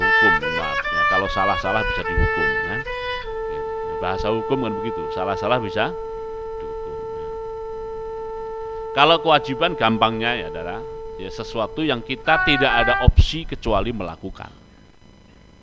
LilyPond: \new Staff \with { instrumentName = "oboe" } { \time 4/4 \tempo 4 = 147 a'4 b'8 cis''8 d''4 cis''4 | b'4 a'2 b'4 | a'1~ | a'1~ |
a'1~ | a'1~ | a'1~ | a'2 fis'4 g'4 | }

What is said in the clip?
hukum, maaf. Ya, kalau salah-salah bisa dihukum. Ya. Gitu. Bahasa hukum kan begitu, salah-salah bisa dihukum. Ya. Kalau kewajiban gampangnya ya adalah ya sesuatu yang kita tidak ada opsi kecuali melakukan.